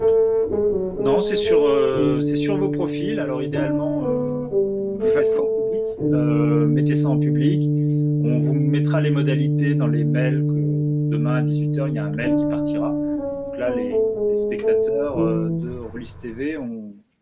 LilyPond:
\new Staff \with { instrumentName = "tuba" } { \time 4/4 \tempo 4 = 123 a4 gis8 fis8 gis4 a4 | d2.~ d16 d'8.~ | d'16 b4 g4 a4.~ a16~ | a16 d2.~ d8.~ |
d1~ | d1~ | d4 d'2 cis'4 | b8 a8 gis4 a4 e4 | }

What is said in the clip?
Non, c'est sur, c'est sur vos profils. Alors, idéalement, mettez, ça en public, mettez ça en public. On vous mettra les modalités dans les mails que demain à 18h, il y a un mail qui partira. Donc là, les, spectateurs de Rollis TV ont